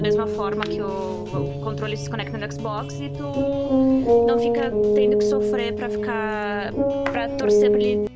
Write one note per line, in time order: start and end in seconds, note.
0.00 1.33 G#3
1.33 3.35 C#3
3.35 3.68 C#4
3.68 4.02 C4
4.05 4.70 A#3
4.70 6.72 G#3
6.76 7.41 C#4
7.41 8.07 G#3